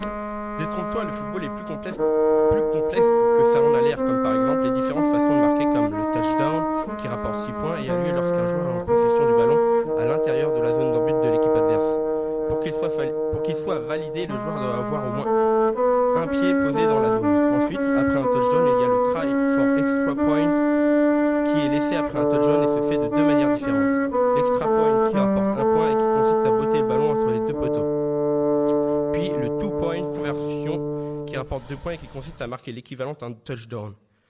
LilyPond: \new Staff \with { instrumentName = "bassoon" } { \time 4/4 \tempo 4 = 61 gis2 dis4 ais4 | c'4 d'4 dis'4 gis4 | f4 ais4 dis2~ | dis2~ dis8 gis4 a8 |
b8 cis'8 a8 d'8 cis'8 b4 cis'8~ | cis'8 d'2 d4 d'8 | cis'8 b8 a8 g8 a2 | d1 | }